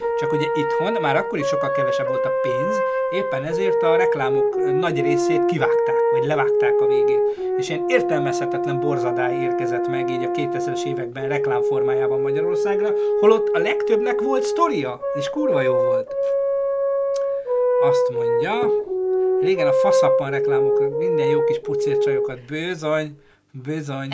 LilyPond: \new Staff \with { instrumentName = "horn" } { \time 4/4 \tempo 4 = 86 ais'2 cis''4 c''4~ | c''4 ais'4 gis'8 fis'8 f'4 | ais'4 gis'4. fis'8 f'4~ | f'1 |
gis'1~ | gis'4. cis''8 c''4 cis''4~ | cis''4 b'4 ais'8 gis'8 fis'4 | c''4 gis'4 ais'4 gis'4 | }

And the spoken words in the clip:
Csak ugye itthon már akkor is sokkal kevesebb volt a pénz, éppen ezért a reklámok nagy részét kivágták, vagy levágták a végét. És ilyen értelmezhetetlen borzadály érkezett meg így a 2000-es években reklámformájában Magyarországra, holott a legtöbbnek volt sztoria, és kurva jó volt. Azt mondja, régen a faszappan reklámokra minden jó kis pucércsajokat, bőzony, bőzony.